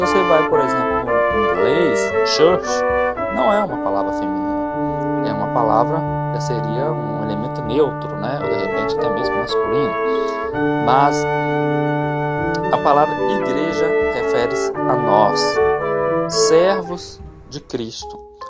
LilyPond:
<<
  \new Staff \with { instrumentName = "trumpet" } { \time 4/4 \tempo 4 = 114 d''4 a'4 d''4 e''4~ | e''4 d''4 e''4 fis''4~ | fis''1~ | fis''1 |
e''4 d''4 cis''2 | fis''1 | a''4. e''2~ e''8 | d''2. cis''4 | }
  \new Staff \with { instrumentName = "horn" } { \time 4/4 a'2 d''2 | cis''4 b'4 a'2~ | a'1~ | a'1 |
ais'8 a'4 g'8 a'2~ | a'1~ | a'4 b'4 a'4. g'8 | fis'4 gis'8 a'8 b'4 a'4 | }
  \new Staff \with { instrumentName = "trombone" } { \time 4/4 f'4 e'4 f'4 ais'4 | a'8 g'8 fis'4 e'4 d'4~ | d'1~ | d'1~ |
d'8 cis'8 d'4 e'2 | d'1~ | d'2. cis'4 | d'4. fis'8 e'2 | }
  \new Staff \with { instrumentName = "tuba" } { \time 4/4 d'4 c'4 ais8 a8 g4 | a4 b4 cis'4 d'4~ | d'4 d2.~ | d1 |
g8 a8 ais4 a2 | d2.~ d8 e8 | fis4 g4 a2 | d4 b8 a8 gis8 e8 a4 | }
>>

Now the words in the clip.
você vai, por exemplo, no inglês, church, não é uma palavra feminina. É uma palavra, já seria um elemento neutro, né? ou de repente até mesmo masculino. Mas a palavra igreja refere-se a nós, servos de Cristo.